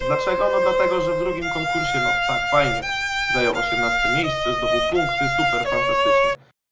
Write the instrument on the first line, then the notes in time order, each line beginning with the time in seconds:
violin
0.00 C5
1.41 F5
2.81 G5
3.54 F5
4.23 D#5
4.94 F5
5.64 C#5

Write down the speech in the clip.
Dlaczego? No dlatego, że w drugim konkursie, no tak, fajnie, zajął 18 miejsce, zdobył punkty, super, fantastycznie.